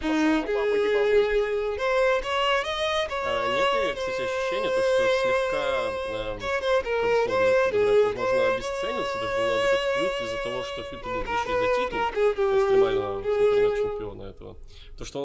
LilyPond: \new Staff \with { instrumentName = "violin" } { \time 4/4 \tempo 4 = 136 dis'4 gis'2. | c''4 cis''4 dis''4 cis''4~ | cis''4 c''2.~ | c''2~ c''8 cis''8 c''8 ais'8~ |
ais'8 c''4 gis'4 c''4 cis''8~ | cis''1~ | cis''4 b'8 ais'8 b'4 ais'8 gis'8 | g'2 gis'2 | }